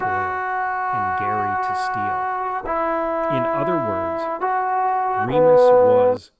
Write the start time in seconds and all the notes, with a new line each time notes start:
0.00 F#4
2.66 E4
4.40 F#4
5.30 B3